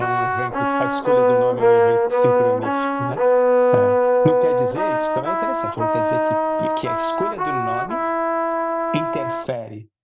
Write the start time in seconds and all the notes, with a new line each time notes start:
0.00 F#4
0.53 C#4
1.04 B3
1.59 A#3
2.09 B3
2.63 C#4
3.17 B3
4.75 D#4
5.24 E4
5.79 D#4
6.84 E4
7.38 F#4
7.89 E4